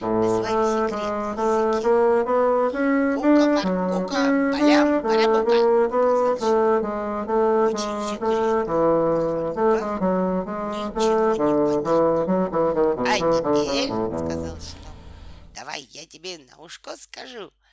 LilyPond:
\new Staff \with { instrumentName = "bassoon" } { \time 4/4 \tempo 4 = 132 a,4 a4 gis4 a4 | ais4 b4 cis'4 d'4 | fis4 cis'4 d'4 a4 | ais4 b4 a4 gis4 |
a4 gis4 a4 e4~ | e4 a8 gis8 fis4 gis4 | a4 d4 e4 fis8 e8 | dis8 b,8 e8 d8 cis8 a,8 e,4 | }